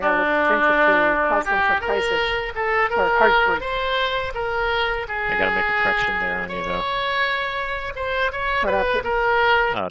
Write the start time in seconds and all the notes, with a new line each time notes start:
0.01 D4
1.45 G4
1.80 A#4
2.55 A4
2.90 A#4
3.60 C5
4.34 A#4
5.08 G#4
6.48 C#5
7.95 C5
8.32 C#5
8.66 B4
9.04 A#4